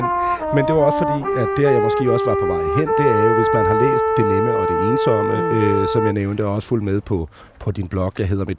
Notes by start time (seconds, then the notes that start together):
0.00 F4
0.39 D#4
0.78 D4
1.24 G4
1.64 G#4
2.04 G4
2.85 A4